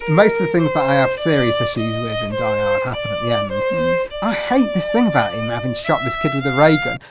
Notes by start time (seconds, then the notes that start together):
0.00 A#4
0.59 C5
1.17 D5
1.76 D#5
2.30 C5
2.93 D5
3.49 C5
4.10 D5
5.83 E5
6.40 F5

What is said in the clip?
Most of the things that I have serious issues with in Die Hard happen at the end. I hate this thing about him having shot this kid with a ray gun.